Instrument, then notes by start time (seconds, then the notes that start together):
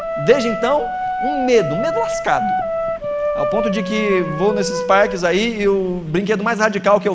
flute
0.00 E5
0.76 F#5
1.51 E5
2.26 F#5
2.61 E5
3.00 D5
3.73 C#5
4.46 B4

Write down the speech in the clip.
Desde então, um medo, um medo lascado. Ao ponto de que vou nesses parques aí e o brinquedo mais radical que eu